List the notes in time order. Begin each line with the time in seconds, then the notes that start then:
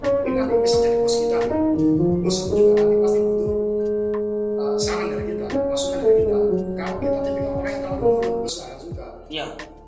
0.02 C#4
0.25 C4
0.49 A#3
1.50 D#4
1.75 D#3
1.98 F3
2.24 F#3
2.50 G#3
5.52 C#4
6.02 A3
6.25 G#3
6.49 F#3
7.01 C#4
8.01 A#3